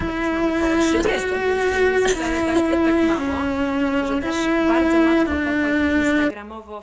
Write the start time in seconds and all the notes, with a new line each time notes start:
0.00 E4
1.07 F#4
2.13 E4
3.16 C#4
4.22 E4
5.26 D4